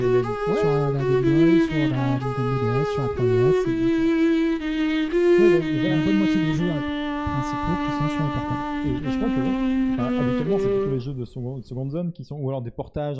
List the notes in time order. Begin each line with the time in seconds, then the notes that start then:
0.00 F#4
0.23 G#4
0.99 F#4
1.23 E4
1.68 D#4
1.94 C#4
2.21 G#4
3.17 F#4
3.64 E4
4.60 D#4
5.11 F4
5.60 D#4
6.58 D4
9.03 C4
9.98 B3
10.46 G3